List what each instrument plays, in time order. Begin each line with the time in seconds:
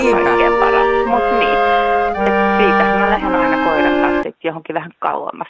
0.00 bassoon A#3, clarinet F4, oboe D5, flute A#5
0.56 clarinet G4
1.05 bassoon G#3, oboe C5, flute F5
1.12 clarinet G#4
2.12 bassoon G3, clarinet A#4, oboe D5, flute G5
3.17 bassoon C4, clarinet D#4, oboe C5, flute G#5
3.73 bassoon D4, clarinet F4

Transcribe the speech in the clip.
ihan kaikkein paras. Mutta niin. Et siitä mä lähden aina koiran kanssa sit johonkin vähän kauemmas.